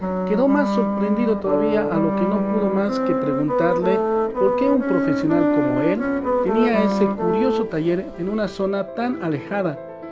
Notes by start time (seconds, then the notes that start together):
0.00 F#3
0.46 G3
1.44 D3
1.92 G3
2.86 C4
3.46 B3
3.81 A3
4.33 B3
4.77 C#4
5.27 D4
5.97 C#4
6.23 B3
6.46 A3
6.72 G3
7.16 A3